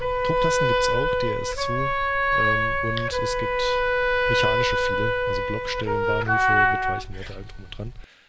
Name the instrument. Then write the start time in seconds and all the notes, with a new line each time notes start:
oboe
0.00 B4
1.56 C#5
3.11 B4
5.85 A#4
6.26 F#4